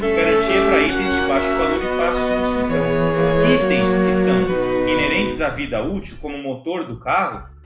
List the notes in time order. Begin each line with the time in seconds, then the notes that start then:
0.00 A3 C#4 A4 E5
0.46 G4
0.87 A#3 F#4 F#5
1.33 E5
1.79 B3 D#5
2.68 E3 G#4 C#5
3.15 A#3
3.36 G#3
3.58 F#3 A#3 F#4
4.47 B2 D#4 B4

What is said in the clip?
Garantia é para itens de baixo valor e fácil substituição itens que são inerentes à vida útil, como o motor do carro,